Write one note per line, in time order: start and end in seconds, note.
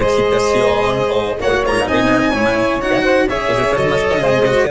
0.00 1.38 G#3
0.00 1.39 G#4
0.00 1.39 C5
0.00 1.40 D#5
1.39 1.86 A#3
1.39 1.63 F#4
1.39 1.86 C#5
1.39 1.64 F#5
1.65 1.85 F4
1.65 1.87 A#5
1.85 2.34 C4
1.85 2.32 D#4
1.85 2.32 D#5
1.85 2.81 G#5
2.32 2.81 C#4
2.32 2.80 E4
2.32 3.03 C#5
2.81 3.28 D#4
2.81 3.28 F#4
2.81 3.28 F#5
3.03 3.26 C5
3.28 3.75 C#4
3.28 3.75 G#4
3.28 4.20 C#5
3.28 3.76 E5
3.75 4.21 F#3
3.75 4.20 A4
3.75 4.67 D#5
4.20 4.67 G#3
4.20 4.44 G#4
4.20 4.67 C5
4.45 4.67 F#4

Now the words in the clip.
excitación o, o, o, la vena romántica, pues estás más con la angustia